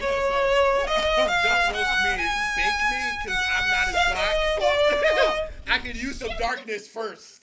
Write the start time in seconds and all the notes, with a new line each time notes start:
0.00 C#5
0.87 D#5
1.28 F5
1.73 F#5
2.17 G#5
3.26 F#5
3.92 F5
4.15 D#5
4.60 D5
5.04 D#5